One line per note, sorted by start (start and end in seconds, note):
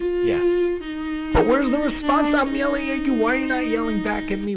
0.00 0.81 F4
0.81 2.02 D#4
2.02 2.43 D4
2.46 4.47 D#4